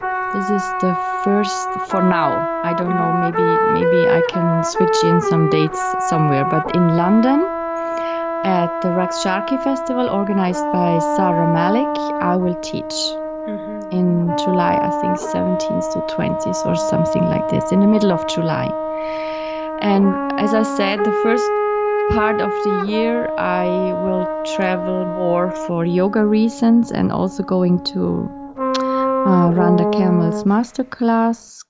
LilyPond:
\new Staff \with { instrumentName = "trombone" } { \time 4/4 \tempo 4 = 63 fis'2 e'4 fis'8 a'8 | b'8 e'8 a'8 g'8 fis'4 e'4~ | e'2. d'4~ | d'4 dis'2 d'4 |
dis'1~ | dis'4 cis'4 gis'2 | dis'2. cis'4~ | cis'2 c'4 gis4 | }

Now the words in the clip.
This is the first for now. I don't mm-hmm. know. Maybe maybe I can switch in some dates somewhere. But in London, at the Raqs Sharqi Festival organized by Sarah Malik, I will teach mm-hmm. in July, I think 17th to 20th or something like this, in the middle of July. And as I said, the first part of the year, I will travel more for yoga reasons and also going to uh, Randa Kamel's masterclass